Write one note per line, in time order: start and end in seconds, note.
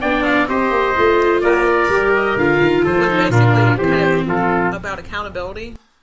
0.00 0.48 B3
0.00 0.48 D4
0.00 0.48 D5
0.00 0.24 G5
0.24 0.47 F5
0.48 0.70 C4
0.48 0.95 G4
0.48 1.43 C5
0.48 1.40 D#5
0.70 0.94 A#3
0.96 1.41 A3
0.96 1.90 F4
1.40 1.88 A#3
1.40 2.83 A#4
1.40 2.11 D5
1.88 2.35 G3
1.88 2.38 G4
2.15 2.38 D#5
2.36 2.59 D3
2.36 3.08 F4
2.36 2.85 F5
2.60 2.84 D#3
2.83 3.29 F3
2.83 3.31 A4
2.83 3.31 C5
3.08 3.31 D#4
3.29 3.76 A#2
3.29 3.78 D4
3.29 3.77 F4
3.29 3.77 A#4
3.77 4.25 E3
3.77 4.76 C4
3.77 4.24 G4
3.77 4.24 C5
4.25 4.73 F3
4.25 4.76 F4
4.25 4.75 A4